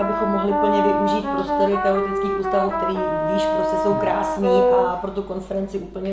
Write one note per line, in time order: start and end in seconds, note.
0.00 0.49 E4
0.49 1.22 D4
1.22 1.46 C#4
1.46 1.71 D4
1.71 1.94 F#4
1.94 2.43 G4
2.43 2.68 F#4
2.70 2.94 E4
2.95 4.40 D#4
4.40 4.90 B3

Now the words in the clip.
abychom mohli plně využít prostory teoretických ústavů, který víš, prostě jsou krásný a pro tu konferenci úplně